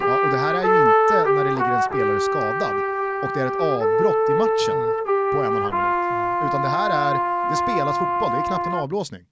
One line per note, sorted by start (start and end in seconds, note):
0.00 0.61 G4
0.62 1.25 A4
1.25 1.56 G4
1.59 1.91 F#4
1.91 3.80 G4
3.80 5.05 A4
5.05 5.68 G4
5.71 8.84 F4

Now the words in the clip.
Ja, och det här är ju inte när det ligger en spelare skadad och det är ett avbrott i matchen Nej. På en och en halv minut. Nej. Utan det här är, det spelas fotboll, det är knappt en avblåsning.